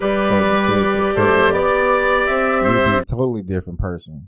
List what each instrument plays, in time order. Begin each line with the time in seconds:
0.00 bassoon G3, clarinet G4, oboe B4, flute D5
1.14 bassoon A3, oboe C5
1.52 bassoon B3, oboe D5
2.26 bassoon C4, flute E5
2.63 oboe C5